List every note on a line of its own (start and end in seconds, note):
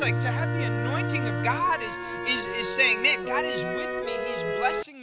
0.00 1.62 A#2
0.00 1.64 D4
0.00 1.62 F4
0.00 1.60 A#4
1.62 2.43 A#3
1.62 2.43 F4
1.62 3.22 A#4
1.62 3.24 C#5
2.43 3.24 F#3
2.43 4.02 F#4
3.23 4.03 B3
3.23 4.83 B4
3.23 4.04 D#5
4.02 4.43 A#3
4.02 4.82 G#4
4.02 4.83 E5
4.43 4.83 G#3